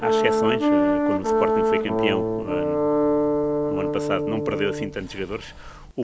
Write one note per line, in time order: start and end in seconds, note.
0.00 0.58 A3
0.58 1.20 D4
1.23 1.83 A3
1.83 2.45 A2
2.45 4.90 D3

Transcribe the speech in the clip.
há exceções. Eh, quando o Sporting foi campeão no ano passado, não perdeu assim tantos jogadores. O